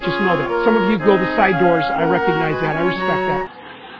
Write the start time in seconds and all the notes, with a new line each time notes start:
0.00 C#4 F4 G#4 C#5
0.26 C4
0.48 A#3 A#4
0.98 C4 D#4 G#4 D#5
1.49 C#4 F5
1.95 A#3 A#4 F#5
2.23 F#4
2.47 G#3 B4 G#5
2.69 C#4 F4 C#5
2.94 F#3 F#4 A#5